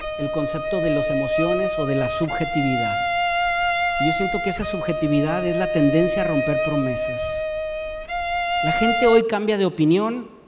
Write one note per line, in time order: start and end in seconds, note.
0.00 2.27 D#5
2.27 4.58 F5
4.61 8.07 D#5
8.07 9.21 F5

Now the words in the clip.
el concepto de las emociones o de la subjetividad. Y yo siento que esa subjetividad es la tendencia a romper promesas. La gente hoy cambia de opinión